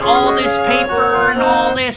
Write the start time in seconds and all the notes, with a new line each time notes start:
0.00 C#4 F4 G#4 C#5
0.25 F#4 D#5
0.41 G#4 C#5 F5
0.65 C4
0.88 A#3 F#4 F#5
1.13 F4
1.32 C4 D#4 C5